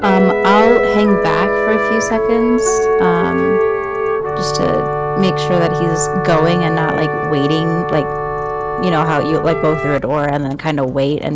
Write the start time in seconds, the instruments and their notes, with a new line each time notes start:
0.00 tuba G#3, trombone B3, horn B4, trumpet E5
1.03 trombone E4, trumpet D5
2.12 tuba A3, horn A4, trumpet C#5
2.64 trombone F#4
3.15 trombone G4
4.18 tuba D3, trombone F#4, trumpet D5
9.47 trombone G4, trumpet E5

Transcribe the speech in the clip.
Um, I'll hang back for a few seconds, um, just to make sure that he's going and not like waiting, like you know how you like go through a door and then kind of wait and